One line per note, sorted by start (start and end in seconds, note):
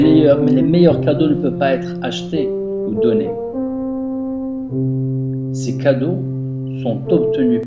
0.00 0.29 C3
0.31 0.57 D3
0.57 0.86 E3
0.89 1.15 C3
1.15 2.33 F3
2.34 2.93 G3
2.94 3.24 A3
3.25 3.52 A#3
3.52 4.70 C4
4.70 7.05 C3
7.05 7.63 A3